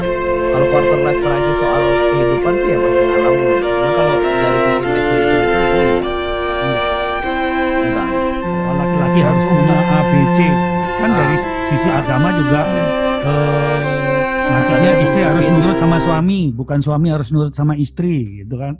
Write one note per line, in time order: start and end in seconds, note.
0.00 1.24 A3
0.00 7.22 F4
0.00 1.20 C5
0.00 1.21 C5
1.21 2.42 A#3
1.21 2.41 A#4
1.21 2.42 D5
2.42 3.61 A3
2.42 3.62 C5
3.61 4.21 A#3
3.61 4.82 A#4
3.61 4.21 D5
4.22 4.83 C4
4.22 4.81 E5
4.81 5.43 D4
4.81 6.02 A4
4.81 6.01 F5
5.43 6.02 C4
6.02 7.22 A#3
6.02 7.21 D5
6.02 8.41 G5
7.23 8.43 C4
7.23 8.42 E4
7.23 12.03 C5
8.41 10.83 F3
8.41 14.42 F4
8.41 13.21 A5
10.85 11.42 F4
11.42 12.02 E4
12.04 12.61 D4
12.04 13.83 D5
12.61 13.21 C4
13.22 13.82 A#3
13.22 16.21 G5
13.83 15.03 C4
13.83 15.61 C5
14.43 15.00 D4
15.00 16.21 C3
15.00 16.20 E4
15.61 16.21 A#4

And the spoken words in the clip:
Kalau quarter life crisis soal kehidupan sih ya pasti ngalamin lah bang. Cuman kalau dari sisi machoism itu gue enggak, Enggak ya. enggak, enggak. Bahwa laki-laki harus punya A, B, C. Kan Bang, dari sisi bang. agama juga eh nantinya istri harus gitu. nurut sama suami, bukan suami harus nurut sama istri, gitu kan?